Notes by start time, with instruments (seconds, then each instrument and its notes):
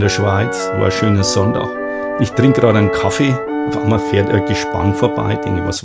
0.00 tuba F#3, trombone C#4, horn A#4, trumpet F#5
0.58 trumpet E5
1.16 tuba B3, trombone D4, horn F#4, trumpet D5
1.74 horn D4, trombone G4
2.31 tuba A3, trombone C#4, horn A4, trumpet E5
3.46 tuba D4, trombone D4, trumpet F#5